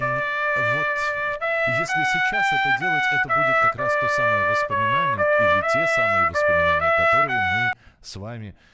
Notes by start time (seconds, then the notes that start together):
0.00 D5
1.40 E5
1.88 F#5
2.32 G5
2.80 F#5
3.28 E5
3.78 D5
4.69 C#5
5.17 D5
5.62 E5
6.33 D5
6.80 E5
7.28 F#5